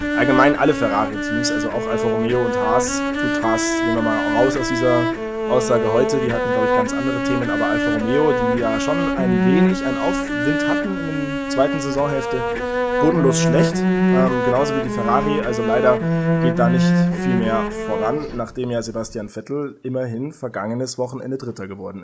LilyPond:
\new Staff \with { instrumentName = "cello" } { \time 4/4 \tempo 4 = 105 d'4 cis'4 d'4 a4 | b4 cis'8 d'8 e'4 d'4 | e'4 a2 b4 | cis'4 d'4 b4 cis'4 |
fis4 cis'4 d'4 cis'4~ | cis'4 ais4 b4 e4 | fis4 b8 a8 gis4 a4 | e4 f4 fis8 gis8 a4 | }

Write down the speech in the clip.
Allgemein alle Ferrari-Teams, also auch Alfa Romeo und Haas. Gut, Haas nehmen wir mal raus aus dieser Aussage heute, die hatten, glaube ich, ganz andere Themen, aber Alfa Romeo, die ja schon ein wenig einen Aufwind hatten in der zweiten Saisonhälfte, bodenlos schlecht, ähm, genauso wie die Ferrari, also leider geht da nicht viel mehr voran, nachdem ja Sebastian Vettel immerhin vergangenes Wochenende Dritter geworden